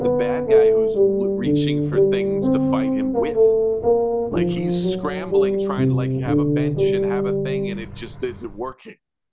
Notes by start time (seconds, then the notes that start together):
0.00 B3
0.47 A3
0.95 G3
1.43 D3
1.93 G3
2.42 C4
3.14 A#3
3.33 A3
3.83 A#3
4.34 F3
4.82 F#3
5.30 G3
5.76 C3
6.26 D3
6.76 G3